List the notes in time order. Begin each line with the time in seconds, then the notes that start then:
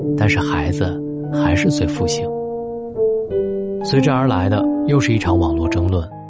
0.00 D3
1.30 D4
1.95 A#3
2.95 A3
3.29 G3
3.93 C4
4.55 D4
5.26 E4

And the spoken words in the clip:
但是孩子还是最父性。随之而来的又是一场网络争论。